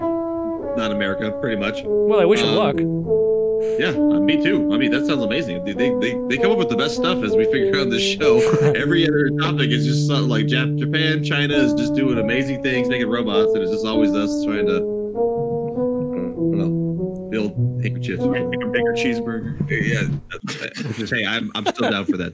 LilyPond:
\new Staff \with { instrumentName = "tuba" } { \time 4/4 \tempo 4 = 99 e'4 cis'2 gis4~ | gis8 e8 a4. d'4.~ | d'8 cis'4 b4 ais4 b8 | a8 g4 a4 d4.~ |
d2. d'4 | cis'4 b4 a4 d'4 | gis4 ais4 b4 e4 | fis4 b,4 b4 ais4 | }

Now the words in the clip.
not America, pretty much. Well, I wish him Um, luck. Yeah, uh, me too. I mean, that sounds amazing. Dude, They, they they come up with the best stuff as we figure out in this show. Every other topic is just so- like Jap- Japan, China is just doing amazing things, making robots, and it's just always us trying to, I don't know, build handkerchiefs. Make a bigger cheeseburger. Yeah, hey, I'm I'm still down for that.